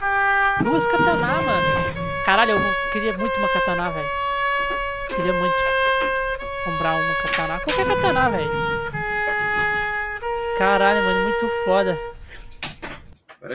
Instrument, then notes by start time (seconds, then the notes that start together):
oboe
0.00 G4
0.64 A#4
1.27 C5
1.94 C#5
3.18 C5
3.83 C#5
5.11 C5
6.38 C#5
7.68 B4
8.26 A#4
8.92 G#4
10.22 A#4